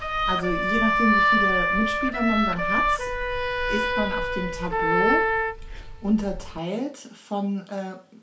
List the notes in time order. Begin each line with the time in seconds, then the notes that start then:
0.00 D#5
0.42 D5
2.12 E5
2.57 D5
2.98 B4
4.70 A4